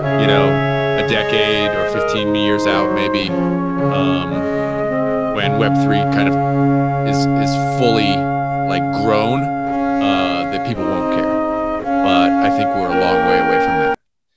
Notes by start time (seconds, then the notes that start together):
0.00 C#3 G#4 C#5 E5
1.08 G#3 D#5
1.62 C5
1.92 A#4
2.16 D#4 G#4 C5
2.72 F#3
3.24 F3 C#4 C#5
3.79 C#3
4.30 G#3 D#5
4.85 C4
5.39 C#3 C#4 F5
9.69 C#4
10.74 C4 D#4 D#5
11.81 C#4 F5
12.88 A#3 A#4 G5